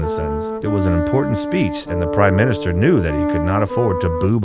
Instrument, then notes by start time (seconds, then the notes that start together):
bassoon
0.00 A3
0.62 D4
1.85 D3
3.06 D4
3.67 B3